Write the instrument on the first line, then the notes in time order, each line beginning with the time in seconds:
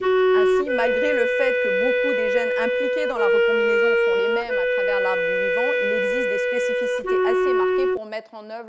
clarinet
0.01 F#4
0.65 B4
3.15 A#4
4.48 B4
7.04 F#4